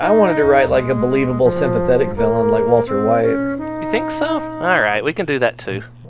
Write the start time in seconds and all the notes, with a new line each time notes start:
0.01 D#4
0.70 G#3
1.44 F3
2.16 A#3
2.86 C4
3.22 C#4
3.57 D#4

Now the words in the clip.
I wanted to write like a believable, sympathetic villain like Walter White. You think so? All right, we can do that too.